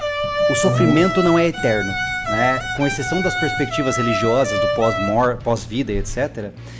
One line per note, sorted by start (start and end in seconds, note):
0.00 0.74 D5
0.74 1.48 E5
1.53 2.25 F#5
2.25 2.60 E5
2.60 2.78 F#5
2.80 2.98 G5
2.98 3.70 F#5
3.70 4.43 E5
4.43 4.80 D5
4.80 5.18 E5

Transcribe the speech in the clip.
O sofrimento não é eterno, né? Com exceção das perspectivas religiosas do pós-vida, pós etc